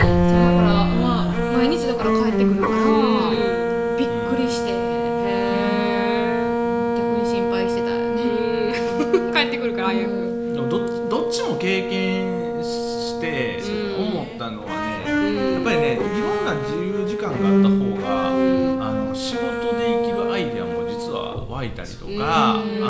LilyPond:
\new Staff \with { instrumentName = "double bass" } { \time 4/4 \tempo 4 = 90 f2 ais4 a8 g8 | a4 ais2.~ | ais1~ | ais1~ |
ais1~ | ais2 dis'8 d'8 c'8 ais8 | gis2 g4 c'4~ | c'4 ais2. | }